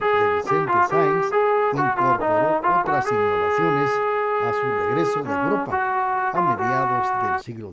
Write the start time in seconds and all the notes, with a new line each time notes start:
0.00 G#4
0.46 G4
0.67 F4
0.90 G4
1.31 G#4
1.77 F#4
1.97 F4
2.21 D#4
2.63 F4
2.86 F#4
3.05 G#4
5.25 C#4
5.71 F#4
6.35 F4
6.58 F#4